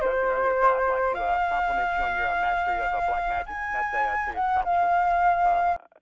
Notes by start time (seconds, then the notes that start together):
0.00 C5
1.14 F5
3.46 G#5
4.34 F#5
4.64 F5